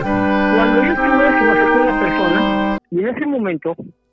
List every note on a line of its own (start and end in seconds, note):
0.00 0.94 G3
0.00 0.94 D4
0.00 0.95 B4
0.00 2.77 G5
0.94 1.39 C4
0.94 2.78 D#4
0.94 1.86 G4
1.39 1.85 A#3
1.86 2.33 G#3
1.86 2.78 C5
2.33 2.78 G3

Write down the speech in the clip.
Cuando yo estuve, se me acercó una persona y en ese momento,